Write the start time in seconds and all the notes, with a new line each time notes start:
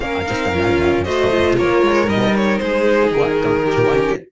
0.00 A#3 C#4 A#4 F5
0.26 C4 D#4
0.53 C#4 F4
1.03 A3 F#4 C5 D#5
1.30 F4
1.56 A#3 A#4 C#5
1.82 G#3
2.06 G3 D#4 D#5
2.35 C#5
2.58 G#3 G#4 C5
3.11 D#3 A#4
3.65 G4
3.92 C#4